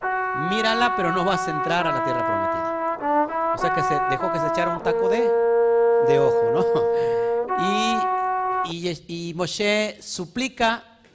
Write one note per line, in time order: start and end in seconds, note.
0.02 1.79 F#4
1.79 2.99 E4
2.99 3.28 D4
3.28 3.58 E4
3.60 4.19 F#4
4.19 4.79 E4
4.80 7.48 A#3
7.48 8.68 F#4